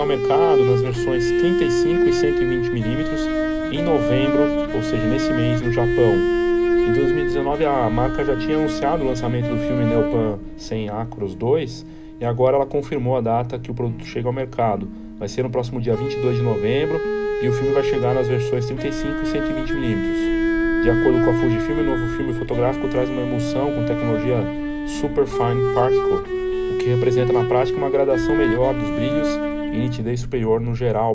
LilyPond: \new Staff \with { instrumentName = "viola" } { \time 4/4 \tempo 4 = 64 g'4 f'2 dis'4 | d'4 dis'4 f'2 | dis'2 d'4 dis'4~ | dis'1~ |
dis'4 gis'2. | dis'4 e'2. | d'2. g'4 | fis'2 e'8 d'4. | }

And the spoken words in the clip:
ao mercado nas versões 35 e 120 mm em novembro, ou seja, nesse mês no Japão. Em 2019 a marca já tinha anunciado o lançamento do filme Neopan 100 Acros 2 e agora ela confirmou a data que o produto chega ao mercado. Vai ser no próximo dia 22 de novembro e o filme vai chegar nas versões 35 e 120 mm. De acordo com a Fujifilm, o novo filme fotográfico traz uma emulsão com tecnologia Superfine Particle, o que representa na prática uma gradação melhor dos brilhos e nitidez superior no geral